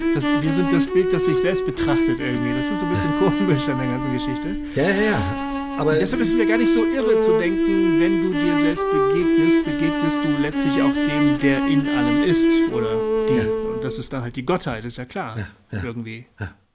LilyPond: \new Staff \with { instrumentName = "viola" } { \time 4/4 \tempo 4 = 137 e'8 d'8 cis'4 fis'2 | e'4 d'2.~ | d'2. cis'4~ | cis'2 e'2 |
a4 e'2 d'4 | g'4 e'4 d'2 | cis'4 d'4 cis'4 d'4 | e'4 a2. | }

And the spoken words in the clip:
Das, wir sind das Bild, das sich selbst betrachtet irgendwie. Das ist so ein bisschen ja. komisch an der ganzen Geschichte. Ja, ja, ja. Aber deshalb ist es ja gar nicht so irre zu denken, wenn du dir selbst begegnest, begegnest du letztlich auch dem, der in allem ist oder die. Ja. Und das ist dann halt die Gottheit, ist ja klar, ja, ja, irgendwie.